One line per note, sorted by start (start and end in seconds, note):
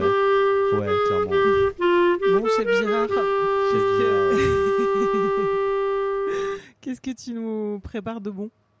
0.00 0.84 G4
0.84 1.27 G#4
1.28 1.72 G4
1.78 2.19 F4
2.19 2.41 G4
2.42 2.64 A4
2.64 2.84 A#4
2.84 3.06 G#4
3.08 6.58 G4